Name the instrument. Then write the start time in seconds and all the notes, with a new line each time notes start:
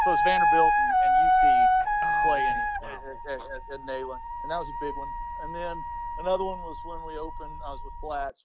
flute
0.00 G#5
0.90 F#5
1.84 G#5
2.77 A#5